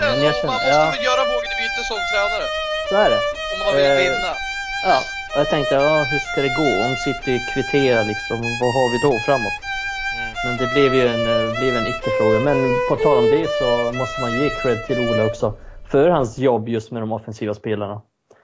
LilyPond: \new Staff \with { instrumentName = "violin" } { \time 4/4 \tempo 4 = 125 d''4 f''4 d''4 g''4 | f''4 dis''4 d''4 dis''4 | f''4 g''2 dis''4 | g''4 f''2 g''4~ |
g''4. gis''8 ais''4 gis''4 | g''4. f''8 e''4 d''4 | e''4 c''4 b'4 a'4 | d''4 e''2 d''4 | }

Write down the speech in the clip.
men jag kände, och man måste ja. väl göra vågade byten som tränare. Så är det. Om man vill eh, vinna. Ja, och jag tänkte, ja, hur ska det gå? Om City kvitterar liksom, vad har vi då framåt? Mm. Men det blev ju en, eh, blev en icke-fråga. Men på tal om det så måste man ge cred till Ola också för hans jobb just med de offensiva spelarna.